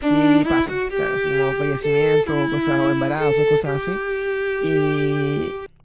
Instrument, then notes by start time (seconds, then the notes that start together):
violin
0.02 D4
0.44 E4
0.68 F#4
0.90 G4
1.82 A4
2.26 E4
3.19 A4
3.64 G4